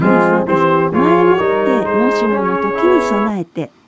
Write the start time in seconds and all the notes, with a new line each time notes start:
0.00 F3 G#3 C4 F4
0.45 E3 C4 G4 C5
0.91 F3 F4 G#4 C#5
1.36 G3 D#4 A#4
1.81 G#3 G#4 C5
2.28 C#4
2.42 C#5
2.74 E4
2.83 B3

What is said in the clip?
そうですそうです前もってもしもの時に備えて